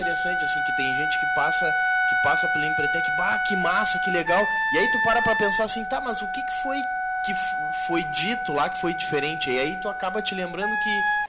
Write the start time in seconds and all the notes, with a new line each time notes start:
0.00 F#5
4.24 A5
5.64 F#5
10.59 G#5